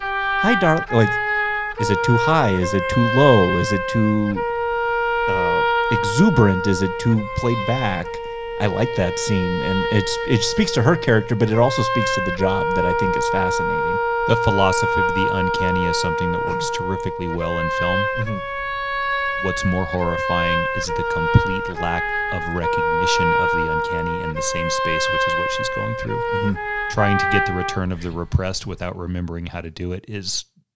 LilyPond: \new Staff \with { instrumentName = "oboe" } { \time 4/4 \tempo 4 = 69 g'4 gis'4 ais'4 c''4~ | c''4 ais'2.~ | ais'16 c''4 ais'2~ ais'8.~ | ais'4~ ais'16 c''4 ais'4.~ ais'16~ |
ais'1 | c''4 cis''2 c''4 | ais'4 gis'4 ais'2 | c''2 ais'8 gis'8 g'4 | }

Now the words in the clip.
Hi, darling." Like, is it too high? Is it too low? Is it too uh, exuberant? Is it too played back? I like that scene, and it's it speaks to her character, but it also speaks to the job that I think is fascinating. The philosophy of the uncanny is something that works terrifically well in film. Mhm. What's more horrifying is the complete lack of recognition of the uncanny in the same space, which is what she's going through. Mhm. Trying to get the return of the repressed without remembering how to do it is